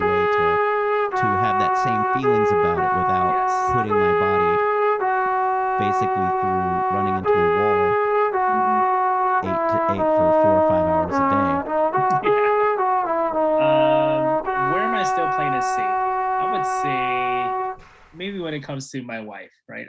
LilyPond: \new Staff \with { instrumentName = "trombone" } { \time 4/4 \tempo 4 = 108 gis'2 fis'2 | gis'4 fis'2 gis'4~ | gis'4 fis'2.~ | fis'4 gis'2 fis'4~ |
fis'4 e'4 dis'2 | cis'4 dis'8 fis'8 gis'4 fis'8 e'8 | dis'2 fis'2~ | fis'1 | }